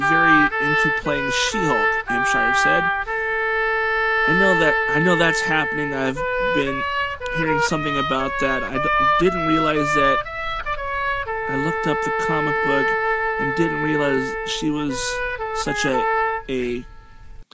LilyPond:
\new Staff \with { instrumentName = "oboe" } { \time 4/4 \tempo 4 = 117 g'4 a'4 b'4 a'4 | g'2 a'2~ | a'1 | b'4 cis''4 b'8 ais'8 dis''4 |
cis''4 d''4 e''4 d''4 | e''8. d''16 cis''4 a'2~ | a'1~ | a'4 b'4 a'8 gis'8 a'4 | }